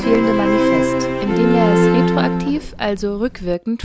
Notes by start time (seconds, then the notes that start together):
0.00 C3 C4 E4 C5
1.25 F3 F4 A4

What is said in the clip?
fehlende Manifest, indem er es retroaktiv, also rückwirkend